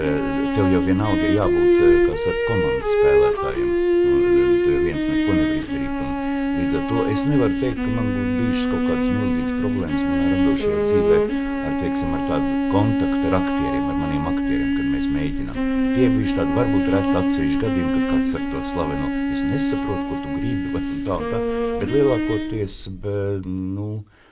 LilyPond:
\new Staff \with { instrumentName = "viola" } { \time 4/4 \tempo 4 = 85 cis'4. dis'8 f'4 ais'4 | gis'8. g'16 f'2 dis'4 | cis'2. b4~ | b2 cis'4 gis4 |
cis'1~ | cis'2 c'4 cis'4~ | cis'4 c'4 cis'2~ | cis'2 ais4 dis'4 | }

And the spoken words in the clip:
tev jau vienalga ir jābūt, kā saka, komandas spēlētājiem. Nu, tu jau viens neko nevar izdarīt. Un līdz ar to es nevaru teikt, ka man būtu bijušas kaut kādas milzīgas problēmas manā radošajā dzīvē ar, teiksim, ar tādu kontaktu ar aktieriem, ar maniem aktieriem, kad mēs mēģinām. Tie bija tādi varbūt reti atsevišķi gadījumi, kad kāds saka to slaveno, es nesaprotu, ko tu gribi, vai tā un tā, bet lielākoties, bet, nu,